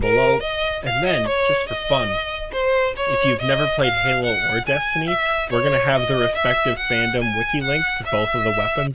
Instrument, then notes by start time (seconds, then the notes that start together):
violin
0.02 A#4
0.39 D#5
0.85 F5
1.05 D#5
1.26 C#5
1.66 D#5
2.52 C5
2.96 C#5
3.38 D#5
3.81 F5
4.23 F#5
4.66 G#5
5.06 E5
5.50 C#5
5.95 D#5
6.34 E5
6.76 F#5
7.20 G#5
7.60 F#5
8.05 E5